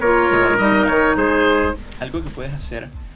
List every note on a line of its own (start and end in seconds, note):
0.00 0.30 A#3
0.00 0.58 F4
0.00 1.17 A#4
0.00 0.57 C#5
0.30 0.58 G#3
0.57 0.87 G3
0.57 1.75 D#4
0.57 0.86 D#5
0.87 1.16 D#3
0.87 1.16 C#5
1.16 1.74 G#3
1.16 1.75 G#4
1.16 1.75 C5